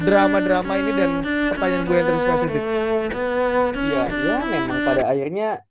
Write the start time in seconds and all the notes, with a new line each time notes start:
0.00 D4
0.64 C#4
1.23 D4
1.56 C#4
1.86 B3
2.48 A3
3.12 B3
3.74 C#4
4.09 D4
4.40 E4
4.69 D4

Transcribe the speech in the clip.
Drama-drama ini dan pertanyaan gue yang tadi spesifik. Iya, ya memang pada akhirnya